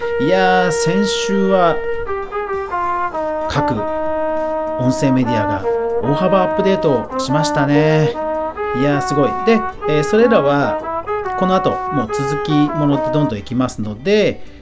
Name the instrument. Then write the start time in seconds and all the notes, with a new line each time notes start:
trombone
0.00 A#4
2.06 G4
2.31 G#4
2.48 G4
2.70 F4
3.12 D#4
3.54 D4
3.75 D#4
5.24 D4
5.61 A#3
6.04 D#4
7.10 C4
7.27 D4
7.71 A#3
8.13 D#4
8.55 G#4
8.91 F#4
9.81 G#4
10.19 C#4
10.62 D#4
10.82 E4
11.06 G#4
11.24 F#4
12.08 G#4
12.49 F#4
12.67 E4
12.93 D#4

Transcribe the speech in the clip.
う。いやー先週は各音声メディアが大幅アップデートしましたね。いやーすごい。で、えー、それらはこの後もう続きものってどんどんいきますので、